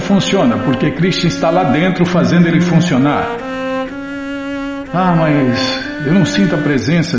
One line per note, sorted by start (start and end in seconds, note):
0.00 0.97 C4
1.00 1.95 C#4
1.95 2.91 F3
2.91 3.39 A#3
3.39 3.88 C4
3.89 4.86 C#4
4.86 5.83 C4
5.83 6.79 D4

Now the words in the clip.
funciona? Porque Krishna está lá dentro fazendo ele funcionar. Ah, mas eu não sinto a presença